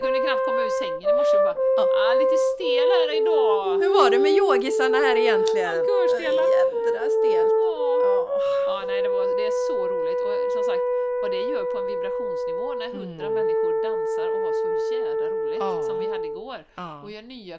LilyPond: \new Staff \with { instrumentName = "horn" } { \time 4/4 \tempo 4 = 116 c''2 d''4 c''4~ | c''4 b'4 a'4 g'4~ | g'4 a'2 b'4 | c''4 ais'8 a'4. b'4 |
cis''4 b'2.~ | b'1~ | b'4. a'2~ a'8~ | a'1 | }